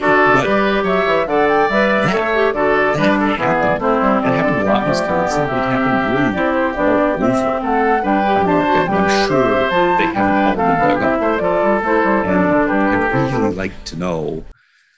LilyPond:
<<
  \new Staff \with { instrumentName = "flute" } { \time 4/4 \tempo 4 = 142 d''2 e''4 fis''8 g''8 | e''2 d''2 | e''8 d''8 c''4 d''2~ | d''4 e''2 d''8 c''8 |
d''4 e''4 fis''4 g''4 | a''4 g''4 e''4 a''4 | g''4 f''4 e''4 d''4 | c''4 d''4 b'4 a'8 b'16 c''16 | }
  \new Staff \with { instrumentName = "oboe" } { \time 4/4 a'4 b'4 cis''4 d''4~ | d''4 cis''4 a'4 b'8 a'8 | gis'4 e'4 a'4 g'4~ | g'1~ |
g'2 a'4 b'4 | c''4 b'4 c''2 | b'4 a'4 g'8 c''8 a'4~ | a'2 g'2 | }
  \new Staff \with { instrumentName = "clarinet" } { \time 4/4 fis'4 g'2 a'4 | b'4 a'8 g'8 fis'4 d'4 | b4 c'2 b8 a8 | b4 c'4. d'8 e'4 |
d'4 c'2 d'8 g'8~ | g'8 fis'8 g'2 f'8 e'8 | d'4 c'8 d'8 e'4 f'4 | e'4 d'2 e'8 c'8 | }
  \new Staff \with { instrumentName = "bassoon" } { \time 4/4 d'4 g4 fis8 e8 d4 | g4 a4 d4 g4 | e4 a8 g8 f8 d8 g8 f8 | e8 d8 c2 c'4 |
b4 c'4 a4 g4 | d'4 g4 c'4 f4 | g4 a8 b8 c'8 a8 f8 g8 | a8 g8 fis8 d8 g8 a8 c'8 a8 | }
>>